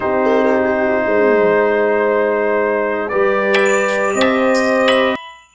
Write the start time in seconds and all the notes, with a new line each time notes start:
0.00 C4 D#4 G4 C5
1.05 G#3 C5
3.08 G3 G4 B4 D5
4.14 C4 C5 D#5